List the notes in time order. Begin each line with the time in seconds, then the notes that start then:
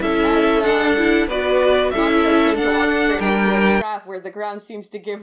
0.00 C#4 E4 A4 E5
0.63 D4 F#5
0.96 E4
1.27 B3 F#4 B4 D5
1.90 C#4 E4 A4 E5
2.54 D4 F#5
3.19 G3 A#4 G5